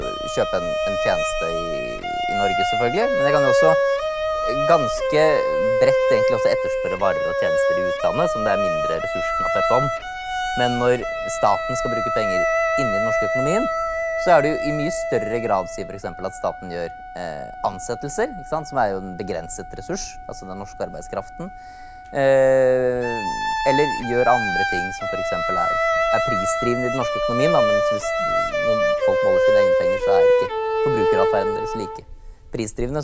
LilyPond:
\new Staff \with { instrumentName = "violin" } { \time 4/4 \tempo 4 = 60 dis''2 f''4 cis''4 | dis''4 c''2 cis''4 | dis''4 e''4 fis''4 e''4~ | e''1 |
fis''1~ | fis''2. a''4 | g''4 e''2 d''4 | e''8 d''8 c''4 b'8 a'4. | }